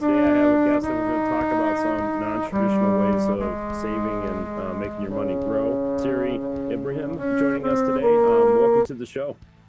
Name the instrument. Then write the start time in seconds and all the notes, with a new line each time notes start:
bassoon
0.00 D4
0.81 D#4
2.51 G3
3.39 G#3
5.08 C#3
7.17 C#4
7.62 C4
8.01 A#3